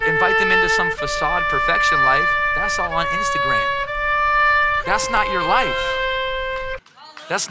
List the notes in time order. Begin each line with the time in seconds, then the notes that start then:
0.00 A4
0.97 D5
2.90 C#5
3.86 D5
4.83 C5